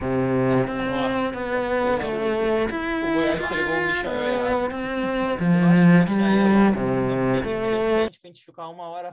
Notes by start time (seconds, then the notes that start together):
0.00 C3
0.67 C4
1.33 B3
2.01 A3
2.70 E4
3.39 F4
4.04 B3
4.70 C4
5.39 F3
6.07 G3
6.74 C3
7.44 A3